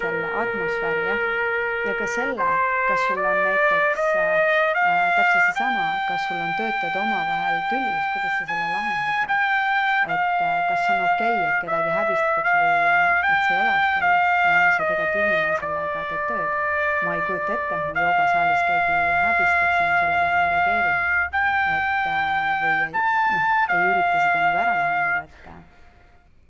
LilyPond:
\new Staff \with { instrumentName = "trumpet" } { \time 4/4 \tempo 4 = 76 ais'2. c''4 | d''4 dis''4 f''4 g''4~ | g''2~ g''8. gis''4 g''16~ | g''8. f''2 e''4 f''16~ |
f''8. g''4 f''4 dis''4 d''16~ | d''2~ d''8. f''4~ f''16~ | f''2. g''4~ | g''4 a''4 f''2 | }